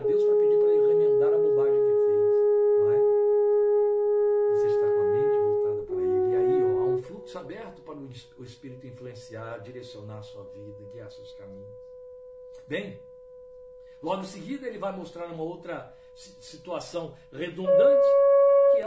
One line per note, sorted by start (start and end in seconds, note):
0.00 5.88 G#4
5.89 7.02 F#4
7.02 17.61 B4
17.64 18.81 C#5